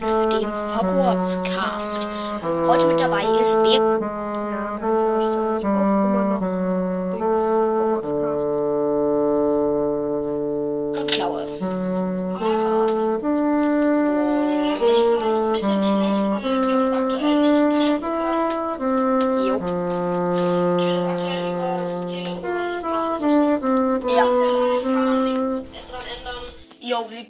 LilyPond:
\new Staff \with { instrumentName = "bassoon" } { \time 4/4 \tempo 4 = 75 a8 gis8 fis4 gis4 e4 | a4 gis4 a4 g4 | fis4 a4 d2~ | d2~ d8 fis4 a8~ |
a8 d'2 ais8 a8 g8~ | g8 c'4 d'4 e'4 c'8~ | c'8 f2.~ f8 | f'8 e'8 d'8 c'8 b4 c'4 | }